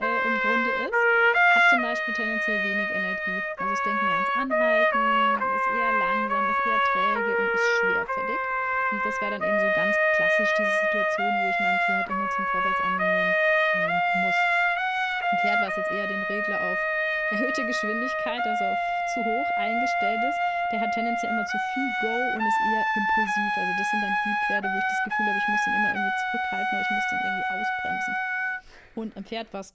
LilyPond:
\new Staff \with { instrumentName = "trumpet" } { \time 4/4 \tempo 4 = 67 c''4 ais'8 f''8 dis''2 | cis''4 dis''8 cis''8 c''4 cis''4 | ais'4 c''4. dis''4.~ | dis''8 f''4 cis''4 dis''4 f''8~ |
f''8 fis''8 f''8 dis''2~ dis''8~ | dis''8 f''2.~ f''8 | fis''4 a''4 gis''4. fis''8 | gis''4 fis''2. | }